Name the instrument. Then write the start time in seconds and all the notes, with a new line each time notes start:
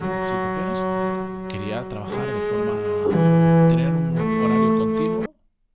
double bass
0.00 F#3
2.12 G#3
3.13 E3
4.19 A3